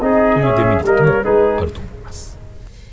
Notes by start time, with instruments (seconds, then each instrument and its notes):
0.00 tuba C4, trombone D#4, trumpet G#4, flute D#5
0.40 tuba C#4, trombone C#4, flute E5
0.83 tuba G3, trombone A#3, trumpet A#4, flute D#5
1.02 flute C#5
1.22 tuba G#3, trombone D#4, trumpet G#4, flute B4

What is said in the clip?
というデメリットもあると思います、